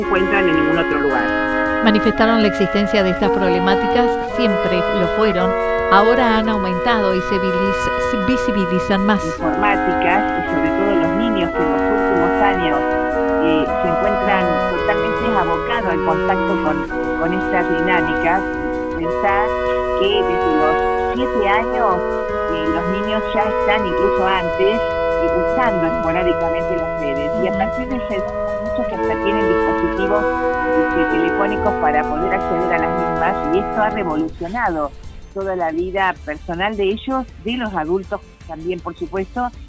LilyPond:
<<
  \new Staff \with { instrumentName = "flute" } { \time 4/4 \tempo 4 = 56 cis''4 dis''4 e''4 fis''4 | e''2 dis''2~ | dis''8. fis''4 e''2 dis''16~ | dis''8. e''8 dis''8 cis''2 b'16~ |
b'4.~ b'16 dis''4 fis''4 dis''16~ | dis''2~ dis''8. e''4~ e''16~ | e''2 dis''4 cis''4 | b'4 a'4 gis'2 | }
  \new Staff \with { instrumentName = "oboe" } { \time 4/4 gis'2. ais'4 | b'4 cis''4 b'2~ | b'8. gis'2 fis'4~ fis'16~ | fis'8. b'2 ais'4 fis'16~ |
fis'4.~ fis'16 b'4 cis''4 b'16~ | b'1~ | b'2. a'4 | fis'2 e'2 | }
  \new Staff \with { instrumentName = "clarinet" } { \time 4/4 f'4 dis'4 cis'2 | gis'4 fis'2.~ | fis'8. dis'4 e'4 cis'4 dis'16~ | dis'16 cis'8 b4 gis'4 fis'8 e'8 dis'16~ |
dis'4.~ dis'16 fis'2~ fis'16~ | fis'8. gis'4 a'8 fis'8 gis'4~ gis'16~ | gis'2. e'4~ | e'8 dis'4 b2~ b8 | }
  \new Staff \with { instrumentName = "bassoon" } { \time 4/4 cis'4 c'4 cis'4 ais4 | gis4 ais4 b2~ | b8. c'4 cis'4 ais4 b16~ | b16 ais8 gis8 fis8 e4 fis4 b,16~ |
b,4.~ b,16 b4 ais4 b16~ | b16 a8 gis4 b4 e4~ e16~ | e2 gis4 a4 | b4 b,4 e2 | }
>>